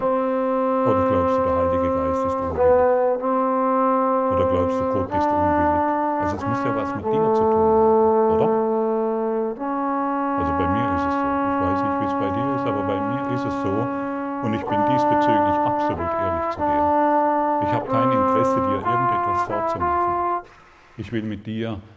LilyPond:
\new Staff \with { instrumentName = "trombone" } { \time 4/4 \tempo 4 = 94 c'1 | b4 c'2. | d'2 cis'4 a4~ | a2. cis'4~ |
cis'1~ | cis'2. d'4~ | d'4 e'4 d'2 | c'4. f'4 e'8 f'4 | }